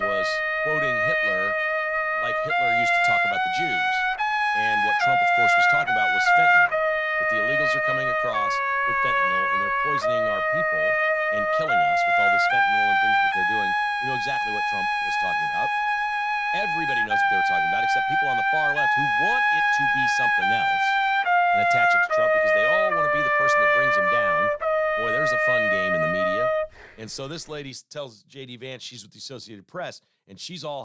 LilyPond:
\new Staff \with { instrumentName = "trumpet" } { \time 4/4 \tempo 4 = 72 dis''2. f''4 | fis''4 gis''4 f''4 fis''8 f''8 | dis''2 cis''2 | dis''2 f''4 g''4 |
gis''1~ | gis''8 g''2 gis''4.~ | gis''8 g''4 f''4 dis''4 d''8~ | d''4. dis''2~ dis''8 | }